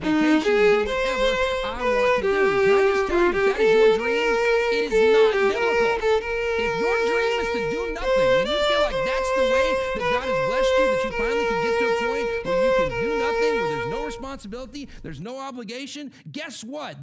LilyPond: \new Staff \with { instrumentName = "violin" } { \time 4/4 \tempo 4 = 135 dis'4 gis'4 c''2 | b'4 g'2 f'8 g'8 | a'4 ais'2 a'4 | g'8 ais'4 a'8 ais'2~ |
ais'2 c''4 d''4 | c''2~ c''8 b'8 c''4~ | c''4 ais'2. | c''4 ais'2. | }